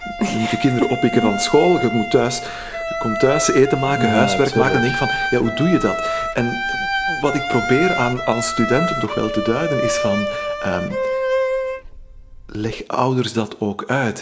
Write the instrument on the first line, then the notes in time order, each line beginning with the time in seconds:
violin
0.00 F5
2.71 E5
3.64 F5
4.50 G5
5.44 E5
6.37 G5
7.24 F5
8.16 E5
9.08 D5
10.90 C5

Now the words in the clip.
je moet de kinderen oppikken van school, je moet thuis, je komt thuis eten maken, Ja, huiswerk maken. En denk van, ja, hoe doe je dat? En wat ik probeer aan, aan studenten toch wel te duiden, is van... ehm, leg ouders dat ook uit.